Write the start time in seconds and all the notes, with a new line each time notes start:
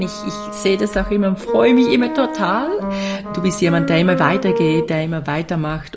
0.00 G#3
1.45 A#3
1.96 D#4
2.78 G3
3.23 G#3
3.61 C#4
4.03 C4
4.44 A#3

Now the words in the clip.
Ich, ich sehe das auch immer und freue mich immer total. Du bist jemand, der immer weitergeht, der immer weitermacht.